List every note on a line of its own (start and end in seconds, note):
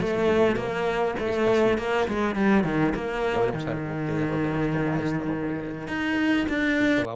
0.00 0.56 A3
0.56 1.14 A#3
1.19 1.78 A3
1.78 2.07 A#3
2.08 2.35 G#3
2.35 2.64 G3
2.64 2.93 D#3
2.94 3.53 A#3
3.53 5.87 D#3
5.87 6.46 D#4
6.48 7.05 D4